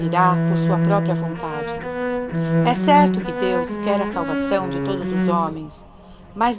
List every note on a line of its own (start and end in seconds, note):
0.00 1.35 E3
1.35 1.81 A#3
1.82 2.28 B3
2.31 2.74 E3
2.74 3.19 F#3
3.23 3.67 B3
3.67 4.12 G#3
4.12 4.58 C#4
4.58 5.00 C#3
5.00 5.46 F#3